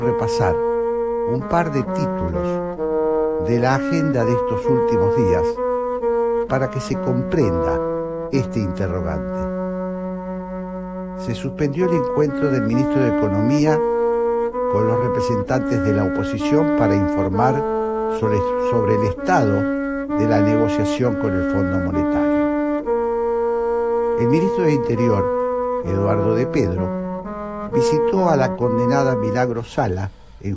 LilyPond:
\new Staff \with { instrumentName = "bassoon" } { \time 4/4 \tempo 4 = 65 ais4. gis8 fis8 f8 dis4 | cis'8 b8 ais4 b8 ais8 gis8 fis8 | e4 fis2.~ | fis8. b8 cis'8 d'4 ais4 b16~ |
b8. cis'4 d'4 a4 b16~ | b8. cis'4 d'4 cis'4 d'16~ | d'8. ais2~ ais16 b4 | e4 fis8 gis8 ais8 fis8 b4 | }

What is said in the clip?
repasar un par de títulos de la agenda de estos últimos días para que se comprenda este interrogante. Se suspendió el encuentro del ministro de Economía con los representantes de la oposición para informar sobre, el estado de la negociación con el Fondo Monetario. El ministro de Interior, Eduardo de Pedro, visitó a la condenada Milagro Sala en